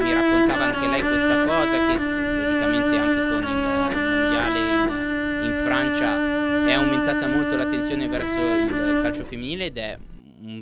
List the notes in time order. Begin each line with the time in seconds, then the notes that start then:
0.00 E4
0.52 D4
0.74 C#4
1.02 D4
1.48 E4
1.97 D4
3.43 C#4
3.93 D4
4.43 E4
4.88 D4
8.19 E4
8.71 D4